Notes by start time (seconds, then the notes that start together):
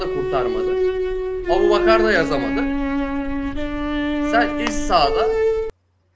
0.00 F#4
1.43 F4
2.13 C#4
3.55 D4
5.01 A4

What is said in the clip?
da kurtarmadı. Abu Bakar da yazamadı. Sen iç sahada